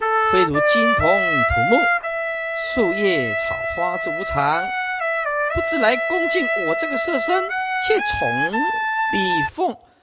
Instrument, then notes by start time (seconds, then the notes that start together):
trumpet
0.00 A4
0.54 D5
1.00 E5
1.50 F5
2.02 E5
4.52 F#5
5.00 E5
5.25 D5
5.50 E5
7.49 F#5
7.98 G#5
8.52 A5